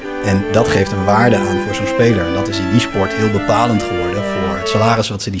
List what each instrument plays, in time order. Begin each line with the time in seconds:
0.00 cello B3, viola D4, violin G4 G5
0.40 cello A3, violin A4
0.83 cello G3, viola G4, violin B4
1.26 viola F4
1.66 cello C4, viola E4, violin C5
2.06 cello B3, violin D5
2.49 cello C#4, violin E5 A5
2.90 cello A3, viola D4, violin G5
3.09 viola C#4
3.31 viola D4, cello D4, violin F5
3.75 cello A#3, viola F4, violin D5
4.15 cello G3, viola A#4, violin E5
4.58 cello A3, viola A4, violin C#5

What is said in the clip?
En dat geeft een waarde aan voor zo'n speler. En dat is in die sport heel bepalend geworden voor het salaris wat ze die